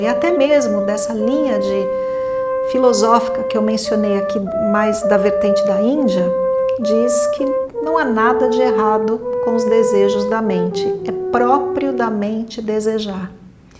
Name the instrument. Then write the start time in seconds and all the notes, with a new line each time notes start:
horn
0.00 D5
1.18 C5
3.84 D5
4.46 E5
5.02 D5
5.94 C5
6.81 D5
7.38 C5
7.74 A#4
8.02 A4
9.20 B4
10.42 A4
10.71 G4
10.97 F#4